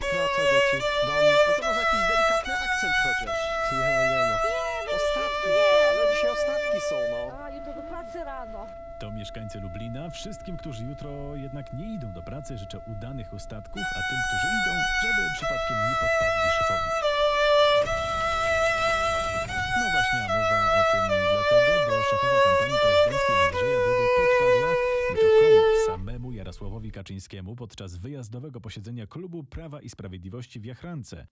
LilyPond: \new Staff \with { instrumentName = "violin" } { \time 4/4 \tempo 4 = 74 cis''4 d''4 e''4 fis''4 | e''2 d''2~ | d''4 e''2.~ | e''1~ |
e''4 fis''2 e''4~ | e''4 d''4 e''2 | fis''4 e''4 d''4 cis''4 | d''8 cis''8 b'2 a'4 | }